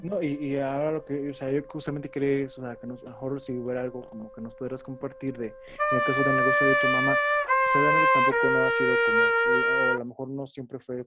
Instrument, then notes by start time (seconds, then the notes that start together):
trumpet
0.00 C5
5.78 D5
7.47 C5
8.31 A#4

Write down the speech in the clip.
no y, ahora lo que, o sea, yo justamente quería, o sea, que nos, mejor si hubiera algo como que nos pudieras compartir de, en el caso del negocio de tu mamá, o sea, obviamente tampoco no ha sido como, o a lo mejor no siempre fue